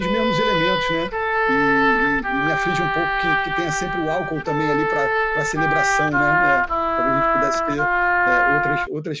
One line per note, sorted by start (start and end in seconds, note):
0.00 1.11 B4
1.11 2.22 A4
2.22 4.44 G4
4.45 5.56 A4
5.56 6.11 G4
6.11 6.67 F4
6.68 7.76 E4
7.76 8.87 F4